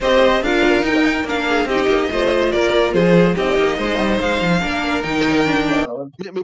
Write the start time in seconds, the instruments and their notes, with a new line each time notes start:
0.00 cello C4, viola G4, violin C5 D#5
0.42 cello D4, viola F4, violin A#4 F5
0.82 cello D#4, viola D#4, violin G5
1.24 cello A#3, viola D4, violin F5
1.48 violin G#4
1.65 cello C4, viola D#4, violin G4 D#5
1.88 cello A#3
2.10 cello A3, viola F4, violin C5
2.51 cello A#3, violin A#4 D5
2.93 cello F3, violin G#4 C5
3.35 cello C4, viola D#4, violin G4 D#5
3.57 cello A#3
3.77 cello G#3, violin C5
3.97 cello G3
4.20 cello G#3, violin F5
4.41 cello F3
4.61 cello A#3, viola D4, violin A#4
5.02 cello D#3, viola D#4, violin G5
5.44 viola D4